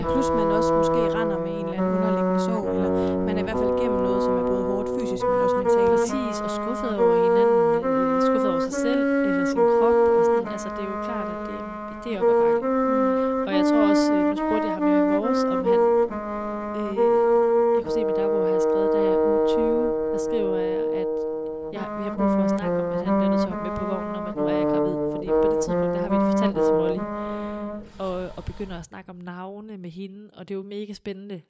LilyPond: \new Staff \with { instrumentName = "bassoon" } { \time 4/4 \tempo 4 = 69 e2 fis4 fis,4 | b,2 b8 ais8 gis4 | ais4 c'4 cis'4 ais4 | gis2 ais8 c'4 d'8~ |
d'8 dis'8 d'8 c'8 ais8 gis4 ais8~ | ais8 dis2.~ dis8~ | dis4 gis8 g8 f8 g8 gis4 | d4 dis8 f8 g8 dis8 gis4 | }